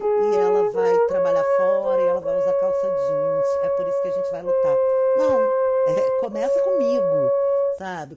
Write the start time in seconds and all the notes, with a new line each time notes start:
0.00 G#4
0.74 A#4
1.08 C#5
1.83 C5
2.22 C#5
4.44 C5
6.31 C#5